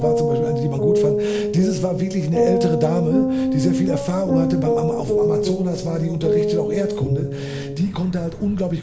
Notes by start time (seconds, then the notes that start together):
0.00 A#3
0.77 G#3
1.57 F#3
2.33 A#3
3.10 C4
3.87 C#4
4.28 C4
4.64 A#3
5.07 G#3
5.43 F#3
6.22 G#3
7.01 C#3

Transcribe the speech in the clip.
war zum Beispiel eine, die man gut fand. Dieses war wirklich eine ältere Dame, die sehr viel Erfahrung hatte. Beim, auf dem Amazonas war die unterrichtet auch Erdkunde. Die konnte halt unglaublich